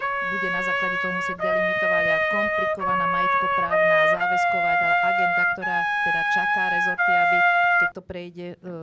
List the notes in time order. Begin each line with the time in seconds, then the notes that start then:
0.00 C#5
1.39 D#5
2.79 C#5
3.69 D#5
4.19 F5
5.60 G#5
6.97 F5